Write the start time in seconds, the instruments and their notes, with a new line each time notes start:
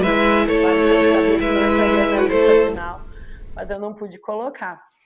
0.00 cello G#3, viola E4, violin B4 E5
0.47 cello A3, violin A4 C#5
1.39 cello G#3, violin B4 E5
2.17 violin F#4
2.28 cello A3, violin A4 C5